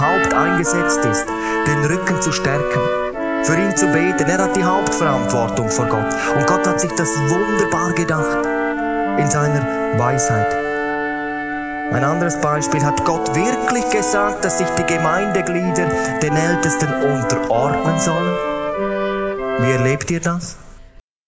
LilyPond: <<
  \new Staff \with { instrumentName = "flute" } { \time 4/4 \tempo 4 = 96 e''4 d''4 cis''2 | d''4 e''4 fis''2 | e''2 d''4 cis''4~ | cis''4 d''8 e''8 f''4 e''4 |
f''4 fis''2. | a''4 fis''2 e''4~ | e''2 g''4 e''4 | f''8 e''8 d''2 e''4 | }
  \new Staff \with { instrumentName = "oboe" } { \time 4/4 a'8 g'8 f'8 g'8 a'4 ais'4 | b'4 a'2 b'4~ | b'4 a'8 g'4. a'4~ | a'4 f'8 g'8 a'2~ |
a'1~ | a'4 cis''4 b'4 gis'4~ | gis'4 a'4 g'2 | c''2 b'4 c''4 | }
  \new Staff \with { instrumentName = "clarinet" } { \time 4/4 cis'4 d'4 e'4 fis'4~ | fis'4 e'4 d'2~ | d'4 cis'4 d'4 e'4~ | e'4 d'2 cis'4 |
d'1 | e'2 dis'4 b4~ | b4 c'4 d'4 c'8 d'8 | c'4 a'4 g'2 | }
  \new Staff \with { instrumentName = "bassoon" } { \time 4/4 a4 ais4 a4 fis4 | b4 cis'4 d'8 cis'8 b8 a8 | g4 a4 ais4 a4~ | a4 ais4 a8 g8 a4 |
d2. d'4 | cis'4 a4 b4 e4~ | e4 a4 b4 c'8 b8 | a8 g8 f8 d8 g4 c4 | }
>>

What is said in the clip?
Haupt eingesetzt ist, den Rücken zu stärken, für ihn zu beten. Er hat die Hauptverantwortung vor Gott. Und Gott hat sich das wunderbar gedacht in seiner Weisheit. Ein anderes Beispiel, hat Gott wirklich gesagt, dass sich die Gemeindeglieder den Ältesten unterordnen sollen? Wie erlebt ihr das?